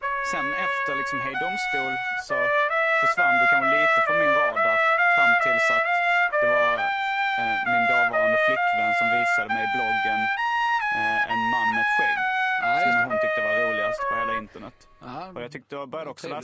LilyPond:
\new Staff \with { instrumentName = "trumpet" } { \time 4/4 \tempo 4 = 133 cis''2. fis''4~ | fis''4 d''4 e''4 f''4 | e''4 d''4 e''4 f''4 | e''4 f''4 d''4 g''4~ |
g''4 f''4 dis''4 f''4~ | f''4 g''2 ais''4 | gis''4 ais''4 gis''4 fis''4 | f''4 dis''2 cis''4 | }